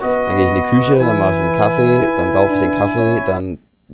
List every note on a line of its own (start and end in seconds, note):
0.00 0.97 B3
0.00 0.98 F#4
0.00 2.94 B4
0.00 0.98 D#5
0.97 1.95 E3
0.97 3.40 E4
0.97 3.40 G#5
1.98 2.47 E4
2.47 2.96 D4
2.94 3.40 C#4
2.94 3.40 C#5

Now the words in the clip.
Dann gehe ich in die Küche, dann mache ich einen Kaffee, dann saufe ich den Kaffee, dann